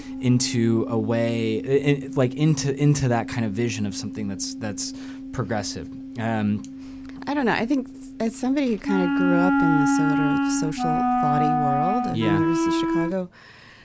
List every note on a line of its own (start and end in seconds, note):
0.00 8.81 C4
8.84 10.74 C#4
10.74 12.16 B3
12.17 13.12 E4